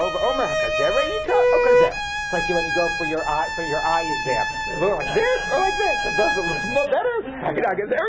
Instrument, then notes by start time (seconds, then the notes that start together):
violin
0.00 D#5
1.28 B4
1.91 G#5
3.16 A5
4.99 G#5